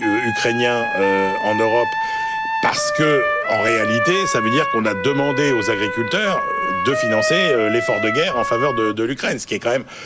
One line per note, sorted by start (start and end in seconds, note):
0.00 1.01 G#5
1.01 2.73 A5
2.75 3.44 D5
3.44 3.78 E5
3.79 4.12 D5
4.12 4.81 C#5
4.84 6.22 B4
6.24 6.90 C#5
6.90 7.56 D#5
7.56 8.25 E5
8.27 8.96 C#5